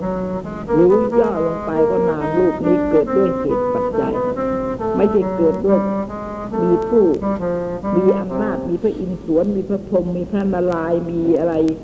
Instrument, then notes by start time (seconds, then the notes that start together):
bassoon
0.00 F#3
0.43 G#3
0.67 A#3
0.88 B3
1.10 A#3
1.32 G#3
1.72 A#3
2.19 D#4
2.61 D4
3.05 C4
3.48 B3
3.91 A3
4.11 B3
4.34 C4
4.78 A3
5.19 F#3
5.67 G3
6.07 G#3
6.50 A3
7.21 G3
7.38 F3
7.81 G3
8.28 C3